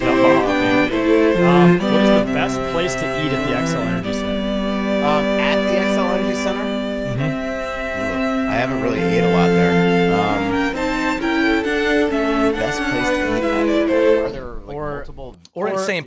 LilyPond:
<<
  \new Staff \with { instrumentName = "violin" } { \time 4/4 \tempo 4 = 134 c''4 g''4 c''2 | d''4 e''2.~ | e''4 d''2.~ | d''1 |
e''1 | f''2.~ f''8 g''8 | a''4 g''4 fis''4 e''4 | fis''2 e''8 d''8 c''4 | }
  \new Staff \with { instrumentName = "violin" } { \time 4/4 g'2 a'2 | g'1~ | g'1~ | g'1~ |
g'1 | a'2. ais'4 | c''4 ais'8 a'2~ a'8~ | a'4 b'2 a'4 | }
  \new Staff \with { instrumentName = "viola" } { \time 4/4 e'4 d'4 e'4 f'4 | b4 c'2.~ | c'4 b2.~ | b1 |
c'1~ | c'2. cis'4 | dis'4 e'4 d'4 cis'4 | d'2 e'2 | }
  \new Staff \with { instrumentName = "cello" } { \time 4/4 c'4 b4 a4 f4 | g4 c2~ c8 d8 | e8 f8 g2.~ | g1 |
c'2. c4 | f2. ais4 | c'4 cis'4 d'4 a4 | d'8 cis'8 b8 a8 gis4 a4 | }
>>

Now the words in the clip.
Football Hall of Fame Mhm. too. Um, what is the best place to eat at the Xcel Energy Center? Um, at the Xcel Energy Center. Mm-hmm. Ooh, I haven't really ate a lot there. Um, the best place to eat at like are there like Or- multiple or in St.